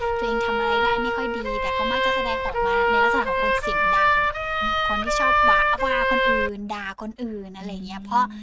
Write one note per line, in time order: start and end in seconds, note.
0.00 1.44 A#4
1.44 2.52 C5
2.53 3.25 A#4
3.25 3.61 C5
3.62 4.33 D5
4.33 5.05 D#5
5.05 5.78 D5
5.78 6.49 C5